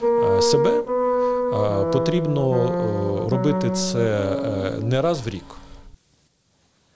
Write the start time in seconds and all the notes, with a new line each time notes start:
0.00 A#3
0.85 B3
1.67 E3
2.49 F3
3.29 F#3
4.10 C#3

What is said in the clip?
себе, потрібно робити це не раз в рік,